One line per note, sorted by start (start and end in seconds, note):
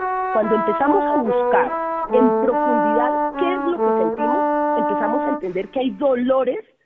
0.00 0.42 F#4
0.42 0.83 E4
0.83 1.24 D4
1.26 1.66 B3
1.66 2.08 E4
2.09 2.50 A3
2.50 3.32 D4
3.32 3.74 C#4
3.75 4.17 A3
4.17 5.42 D4